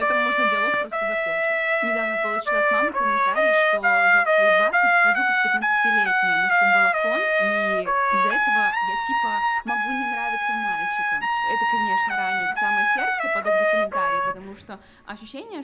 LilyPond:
\new Staff \with { instrumentName = "trumpet" } { \time 4/4 \tempo 4 = 134 d''2 e''2~ | e''4. d''4 cis''4 dis''8~ | dis''8 f''4 dis''4 f''4 fis''8~ | fis''8 gis''4 fis''4 f''4 dis''8~ |
dis''4. cis''4 gis''4 ais''8~ | ais''4. gis''2~ gis''8~ | gis''4 ais''2 fis''4 | gis''4 fis''8 e''8 dis''4 cis''4 | }